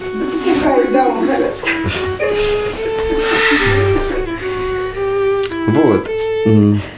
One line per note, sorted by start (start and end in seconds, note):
0.00 1.63 F#4
1.63 1.91 E4
1.94 2.20 F#4
2.20 2.75 G#4
2.75 3.58 A4
3.58 4.12 G4
4.12 4.25 F#4
4.25 4.39 E4
4.40 4.94 F#4
4.94 5.49 G4
5.50 6.05 E4
6.06 6.61 A4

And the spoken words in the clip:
Да попугаи, да, Махарадж. Вот.